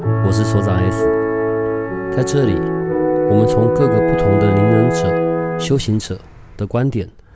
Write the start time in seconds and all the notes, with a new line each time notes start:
0.00 A2 C#4 E4 A4
0.96 A3
1.88 F#3 F#4
2.42 E3
2.85 D#3 B3
3.79 E3 E4 G#4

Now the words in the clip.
我是所长 S。在这里，我们从各个不同的灵能者、修行者的观点，